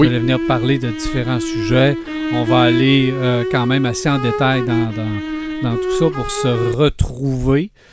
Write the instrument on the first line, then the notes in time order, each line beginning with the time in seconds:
viola
0.02 E4
0.82 D#4
1.23 E4
2.06 D#4
2.45 E4
2.83 F#4
4.07 G#4
4.51 F#4
4.68 E4
4.89 D#4
5.70 F#4
6.13 G#4
6.53 F#4